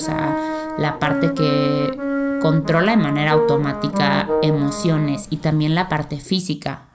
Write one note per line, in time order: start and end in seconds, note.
0.00 0.98 D#4
1.01 1.34 C#4
1.34 1.95 C4
1.95 2.61 C#4
2.63 3.28 G#3
3.28 3.60 A#3
3.60 3.91 G#3
3.91 4.24 G3
4.26 4.58 D#3
4.58 5.23 G#3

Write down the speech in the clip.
sea, la parte que controla de manera automática emociones y también la parte física,